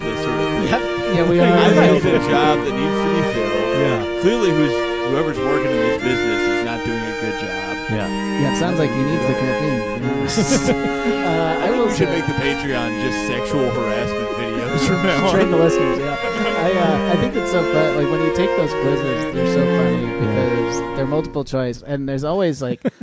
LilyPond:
<<
  \new Staff \with { instrumentName = "violin" } { \time 4/4 \tempo 4 = 90 dis''4 d''4 c''4 ais'4 | dis''2 d''2 | c''4 f''4 g''2 | ais''4 gis''2 f''4~ |
f''2 g''4 gis''4 | dis''2 f''4 cis''4 | f''4 dis''4 f''4 cis''8 c''8 | cis''4 c''4 ais'2 | }
  \new Staff \with { instrumentName = "violin" } { \time 4/4 ais'2 a'4 f'4 | ais'4 c''4 ais'2 | g'8 a'8 ais'2.~ | ais'4 c''2 gis'4~ |
gis'2 ais'4 c''4~ | c''2 cis''4 gis'4 | cis''2 c''4 ais'4~ | ais'4 a'4 f'2 | }
  \new Staff \with { instrumentName = "viola" } { \time 4/4 g'4 f'4. dis'8 d'4 | g'4 f'2. | dis'4 f'4 dis'2~ | dis'2. cis'4~ |
cis'2. dis'4 | gis'2. f'4 | ais'2 f'2 | fis'8 dis'8 c'8 cis'16 dis'16 cis'2 | }
  \new Staff \with { instrumentName = "cello" } { \time 4/4 dis4 ais4 f4 ais,4 | g4 a4 ais2 | c'4 d'4 dis'2 | g4 gis2 cis4 |
cis'4 b4 ais4 gis4~ | gis2 cis4 cis'8 c'8 | ais8 gis8 g4 a4 ais4 | dis4 f4 ais,2 | }
>>